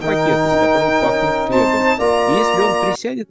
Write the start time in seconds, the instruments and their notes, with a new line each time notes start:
0.00 tuba D#3, trombone D#4, saxophone A#4, violin G5
0.51 tuba D#4
1.01 tuba C#4
1.48 tuba C4, saxophone C5, violin A5
1.97 tuba A#3, trombone F4, saxophone D5, violin A#5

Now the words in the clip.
пакет, из которого пахнет хлебом. И если он присядет